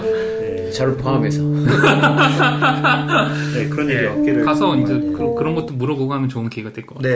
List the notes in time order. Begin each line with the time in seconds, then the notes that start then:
0.00 A3
1.02 D3
4.13 D4
5.18 A#3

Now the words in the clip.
네. 저를 포함해서. 네, 그런 일이 예, 없기를. 가서 이제 정말, 예. 그, 그런 것도 물어보고 하면 좋은 기회가 될 것 같아요.